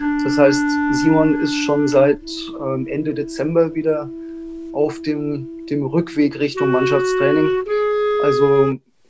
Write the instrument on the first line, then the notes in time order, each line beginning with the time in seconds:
clarinet
0.00 D4
2.18 E4
6.54 F#4
7.66 G#4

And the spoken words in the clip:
Das heißt, Simon ist schon seit ähm, Ende Dezember wieder auf dem, dem Rückweg Richtung Mannschaftstraining. Also